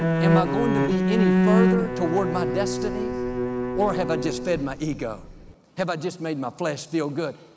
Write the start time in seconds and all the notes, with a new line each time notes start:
0.00 E3
0.44 C#3
0.89 F#3
1.81 B2